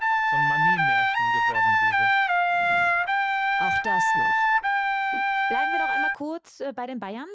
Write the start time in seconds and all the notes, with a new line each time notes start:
0.00 A5
0.77 G5
1.14 A#5
1.53 A5
1.92 G5
2.28 F5
3.06 G5
3.84 A5
4.63 G5